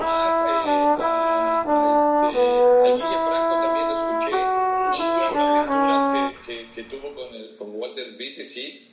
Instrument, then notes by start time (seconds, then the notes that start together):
trombone
0.00 E4
0.65 D4
1.00 E4
1.65 D4
2.32 B3
2.99 E4
4.31 F#4
4.98 E4
5.33 D4
5.65 C#4